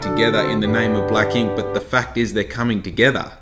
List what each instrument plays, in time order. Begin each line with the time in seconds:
0.00 tuba D3, trombone D4, horn F#4, trumpet A4
0.31 trombone C4
0.62 tuba G2, trombone B3, horn D4, trumpet G4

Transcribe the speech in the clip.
together in the name of Black Ink, but the fact is they're coming together.